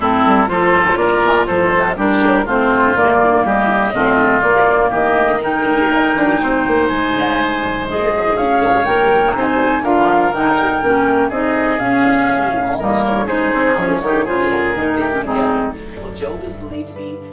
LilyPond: <<
  \new Staff \with { instrumentName = "flute" } { \time 4/4 \tempo 4 = 122 a'4 c''4 d''4 c''4 | ais'4 c''4 d''4 dis''4~ | dis''4 d''4 dis''4 g''4~ | g''2 gis''2 |
dis''4 f''4 g''4 gis''4 | f''4 g''2 dis''4 | f''2 dis''8 cis''8 c''4 | cis''4 c''8 ais'4. gis'4 | }
  \new Staff \with { instrumentName = "oboe" } { \time 4/4 e'4 a'4 ais'4 a'4 | g'4 f'2 g'4 | f'2 g'4 ais'4~ | ais'4 c''2.~ |
c''4 cis''2 c''4 | ais'2. gis'4~ | gis'2 ais'4 gis'4~ | gis'8 g'8 gis'4. g'8 dis'4 | }
  \new Staff \with { instrumentName = "clarinet" } { \time 4/4 c'4 f'2. | d'4 c'4 ais2 | c'4 ais2 dis'4~ | dis'1 |
gis'2 ais'4 dis'4 | f'4 dis'4 cis'4 dis'4 | cis'2 ais4 dis'4 | cis'8 dis'8 f'4 dis'8. cis'16 c'4 | }
  \new Staff \with { instrumentName = "bassoon" } { \time 4/4 a8 g8 f4 ais4 f4 | g4 a4 ais4 g4 | a4 ais4 dis2 | dis'8 d'8 c'8 ais8 gis2~ |
gis4 cis'4 ais4 c'4 | d'4 dis'4 ais4 c'4 | cis'2 g4 gis8 c'8 | f8 dis8 cis4 dis4 gis,4 | }
>>